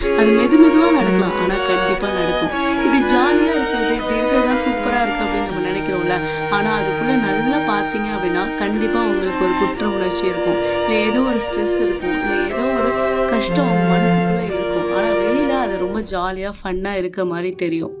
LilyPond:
<<
  \new Staff \with { instrumentName = "violin" } { \time 4/4 \tempo 4 = 120 cis''2. fis''4 | gis''2. fis''4 | dis''4 f''2 g''4~ | g''1~ |
g''2~ g''8 a''4 ais''8~ | ais''1 | g''4 e''2 f''4~ | f''4 d''2. | }
  \new Staff \with { instrumentName = "violin" } { \time 4/4 gis'4 ais'4. b'8 cis''4 | dis''4 cis''8 ais'8 b'8 ais'4. | b'2 ais'2~ | ais'1~ |
ais'2~ ais'8 c''4 d''8~ | d''1 | ais'4 c''2.~ | c''4 ais'2. | }
  \new Staff \with { instrumentName = "viola" } { \time 4/4 f'2 fis'2~ | fis'4 e'4 f'4 dis'4~ | dis'2 d'4 dis'4~ | dis'1~ |
dis'4. f'4 dis'4 f'8~ | f'2~ f'8 ais'8 f'4 | dis'8 f'8 g'2 a'4~ | a'4 f'2. | }
  \new Staff \with { instrumentName = "cello" } { \time 4/4 cis'4 ais4 fis8 gis8 ais4 | b4 cis'4 d'4 dis'4 | b4 ais8 gis8 ais4 dis4~ | dis1~ |
dis8 dis'4 d'4 c'4 ais8~ | ais1 | dis'8 d'8 c'2 f4~ | f4 ais2. | }
>>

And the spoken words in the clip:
அது மெது மெதுவாக நடக்கலாம். ஆனால் கண்டிப்பாக நடக்கும். இப்படி ஜாலியாக இருக்கிறது இப்படி இருக்கிறது தான் சூப்பராக இருக்குது அப்படின்னு நம்ம நினைக்கிறோம்ல. ஆனால் அதுக்குள்ளே நல்லா பார்த்தீங்க அப்படின்னா கண்டிப்பாக உங்களுக்கு ஒரு குற்ற உணர்ச்சி இருக்கும். இல்லை ஏதோ ஒரு ஸ்ட்ரெஸ் இருக்கும். இல்லை ஏதோ ஒரு கஷ்டம் உங்கள் மனசுக்குள்ளே இருக்கும். ஆனால் வெளியில் அது ரொம்ப ஜாலியாக ஃபன்னாக இருக்க மாதிரி தெரியும்.